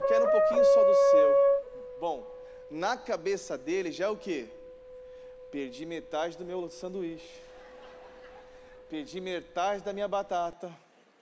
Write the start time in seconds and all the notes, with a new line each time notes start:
0.00 C#5
0.25 D#5
0.54 C#5
1.63 B4